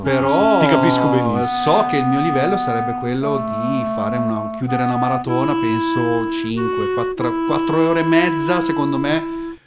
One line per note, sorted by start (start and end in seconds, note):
0.03 1.30 C#4
1.31 3.19 B3
3.19 4.63 A3
4.64 5.25 B3
5.25 6.53 E4
6.53 7.15 F#4
7.15 9.55 E4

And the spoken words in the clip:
Però discorso. ti capisco benissimo. so che il mio livello sarebbe quello di fare una, chiudere una maratona, penso 5, 4, ore e mezza, secondo me.